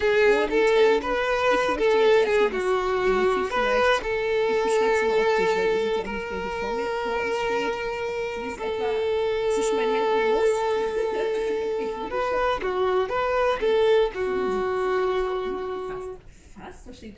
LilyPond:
\new Staff \with { instrumentName = "violin" } { \time 4/4 \tempo 4 = 119 gis'4 a'4 b'4. a'8~ | a'8 gis'8 fis'2 b'4 | a'1 | ais'1~ |
ais'4 a'2.~ | a'1 | b'4 fis'4 b'4 a'4 | fis'1 | }